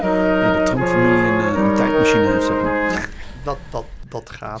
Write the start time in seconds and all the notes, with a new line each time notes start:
0.00 F#3 D#4 A#4 D#5
0.75 F3 F4 G#4 C#5
1.51 G3 D#4 A#4
1.91 D#3
2.24 G#3 C5
2.64 G#4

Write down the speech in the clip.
ja, de Trump-familie een, een tijdmachine heeft, zeg maar. Ja, dat, dat, dat gaat.